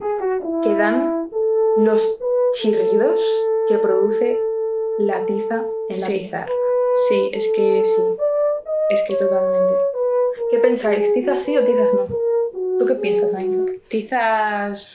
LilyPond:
\new Staff \with { instrumentName = "horn" } { \time 4/4 \tempo 4 = 139 gis'8 fis'8 e'2 a'4~ | a'4 b'4 a'2~ | a'1~ | a'2. b'4~ |
b'4 a'2 d''4 | dis''4 cis''2 b'4 | ais'4 gis'4 fis'8 b'4. | ais'4 fis'4 gis'4 fis'4 | }